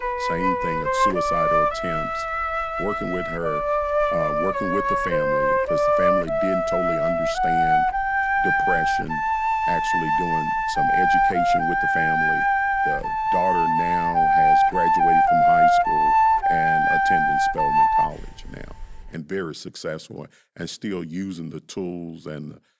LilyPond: \new Staff \with { instrumentName = "flute" } { \time 4/4 \tempo 4 = 106 b'4. c''8 d''4 e''4~ | e''2 d''2 | cis''4 c''4 d''4 e''4~ | e''4 fis''4 g''2 |
a''2. g''4 | f''8 g''2~ g''8 a''4~ | a''4 g''4 a''8 g''8 f''4 | a''4 g''2 a''4 | }